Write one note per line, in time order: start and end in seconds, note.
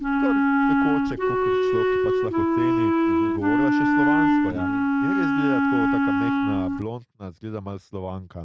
0.00 1.13 C#4
1.17 2.30 F#4
2.30 3.39 E4
3.39 4.52 D4
4.53 6.80 C#4